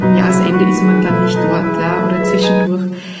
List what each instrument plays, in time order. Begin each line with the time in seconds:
0.00 tuba B2, trombone D#4, horn F#4, trumpet B4
0.25 tuba C#3, trombone E4
0.51 tuba D#3, trombone F#4
0.80 horn G#4
1.07 tuba B2, trombone E4, horn A4
1.34 trombone D#4
1.60 tuba E3, trombone E4, horn G#4
1.87 tuba F#3, horn A4
2.13 tuba G#3, horn B4, trumpet E5
2.41 trombone D#4, trumpet G#5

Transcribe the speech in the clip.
Am Jahresende ist man dann nicht dort ja? oder zwischendurch.